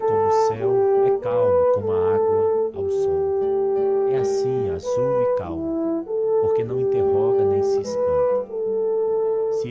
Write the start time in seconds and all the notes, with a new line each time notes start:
0.00 A4
0.60 G4
1.21 B4
1.80 A4
2.74 G4
4.82 B4
5.45 E4
6.06 A4
6.67 G4
7.84 B4
8.49 A4